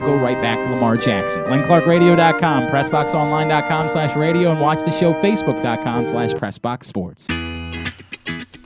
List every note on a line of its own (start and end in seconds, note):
0.00 0.48 C3
0.00 0.96 D#4
0.00 0.97 G4
0.00 0.94 C5
0.48 0.97 C4
0.94 1.44 B3
0.94 1.91 G4
0.94 1.43 D5
1.01 1.68 D5
1.44 1.92 C4
1.44 1.93 D#5
1.68 1.92 C5
1.91 2.41 D4
1.91 2.40 F4
1.91 5.92 A#4
1.91 2.42 F5
2.41 2.90 D#4
2.41 2.90 G5
2.90 4.48 A#3
2.90 4.47 D4
2.90 4.45 F5
4.45 5.92 D#4
4.45 5.90 D#4
4.45 6.38 G5
5.90 6.38 D#3
5.90 6.39 A#3
5.90 6.39 G4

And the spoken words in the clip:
go right back to Lamar Jackson. GlennClarkRadio.com, PressBoxOnline.com slash radio, and watch the show Facebook.com slash PressBoxSports.